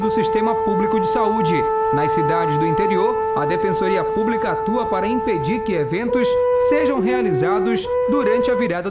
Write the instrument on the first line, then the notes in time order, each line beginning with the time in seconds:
horn
0.00 A4
6.06 B4
6.96 F#4
7.83 B4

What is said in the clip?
do sistema público de saúde. Nas cidades do interior, a Defensoria Pública atua para impedir que eventos sejam realizados durante a virada